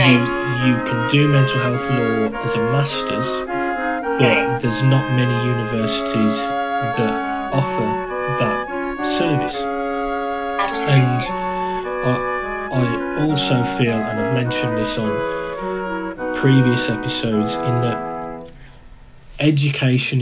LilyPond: <<
  \new Staff \with { instrumentName = "flute" } { \time 4/4 \tempo 4 = 104 cis''4 dis''2 f''4 | cis''4 dis''4 f''4 g''4 | gis''2 e''4 f''4 | fis''4 a''4 gis''4. fis''8~ |
fis''8 f''2 fis''4 a''8~ | a''8 gis''2~ gis''8 fis''4 | e''4 dis''4 cis''2 | b'2 gis'2 | }
  \new Staff \with { instrumentName = "oboe" } { \time 4/4 gis'4. ais'8 c''4 cis''4 | f'4 dis'4 gis'4 ais'4 | c''2 cis''2~ | cis''2 d''4 cis''4 |
b'8 cis''2.~ cis''8~ | cis''8 d''4. cis''8 b'8 ais'4 | gis'4 fis'8 b'4. ais'4 | fis'2 e'2 | }
  \new Staff \with { instrumentName = "clarinet" } { \time 4/4 f'4 dis'4 gis'2 | ais'4 gis'8 fis'8 f'8 dis'8 cis'4 | dis'4 gis'2. | cis'4 fis'2 f'8 fis'8~ |
fis'8 gis'2 cis'4 fis'8~ | fis'2 f'4 cis'4 | b8 cis'8 dis'4 gis'4 fis'8 e'8 | dis'2 b2 | }
  \new Staff \with { instrumentName = "bassoon" } { \time 4/4 cis'4 c'4 gis4 cis'4 | ais4 c'4 cis'8 c'8 ais4 | gis2 cis'2 | a8 gis8 fis4 b4 cis'8 d'8~ |
d'8 cis'2 a8 gis8 fis8~ | fis8 b4 gis8 cis'4 fis4 | gis8 ais8 b4 e4 fis4 | b,2 e2 | }
>>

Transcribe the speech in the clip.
right. you can do mental health law as a master's, but Correct. there's not many universities that offer that service. Absolutely. And I I also feel, and I've mentioned this on previous episodes, in that education